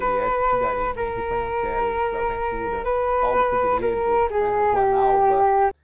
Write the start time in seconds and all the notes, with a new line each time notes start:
0.00 B4
0.96 A#4
2.84 B4
3.81 A#4
4.30 G#4
4.75 G4